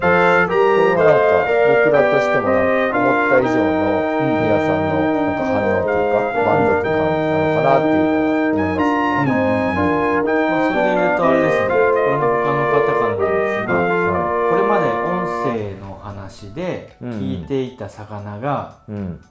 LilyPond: <<
  \new Staff \with { instrumentName = "trumpet" } { \time 4/4 \tempo 4 = 123 f''4 ais''4 f''2 | g''4 dis''4 f''4 g''4~ | g''1 | f''2 g''2~ |
g''4. gis''8 ais''4 gis''4~ | gis''4 g''4. f''8 dis''4 | f''8 dis''8 d''2 dis''4 | f''4 d''2. | }
  \new Staff \with { instrumentName = "horn" } { \time 4/4 c''4 ais'4 dis''4 d''4~ | d''4 c''4 ais'2~ | ais'2. c''4~ | c''4 ais'2.~ |
ais'2. c''4 | ais'4. c''8 d''4 c''4~ | c''4 ais'2. | a'4 ais'2. | }
  \new Staff \with { instrumentName = "trombone" } { \time 4/4 a'4 g'4 c''4 ais'4 | g'2 f'4 dis'4~ | dis'1~ | dis'4 d'4 dis'2~ |
dis'2 f'4 dis'4 | f'4 dis'4 d'4 g'4 | f'2. g'4 | c'8 f'2.~ f'8 | }
  \new Staff \with { instrumentName = "tuba" } { \time 4/4 f4 g4 a4 ais4 | b4 c'4 d'4 dis'4~ | dis'4 dis4 dis'8 d'8 c'8 ais8 | gis4 ais4 dis2 |
dis'2 d'4 c'4 | d'4 dis'4 b4 c'8 ais8 | a4 ais4 a4 g4 | f4 ais2. | }
>>